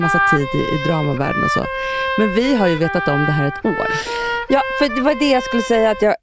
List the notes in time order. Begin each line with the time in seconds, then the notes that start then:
0.00 G4
0.39 C5
1.22 D5
1.61 C5
2.41 B4
2.80 G4
3.63 A4
4.05 A#4
4.48 C5
4.88 D5
5.04 C5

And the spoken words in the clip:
massa tid i, i dramavärlden och så. Men vi har ju vetat om det här ett år. Ja, för det var det jag skulle säga. att jag,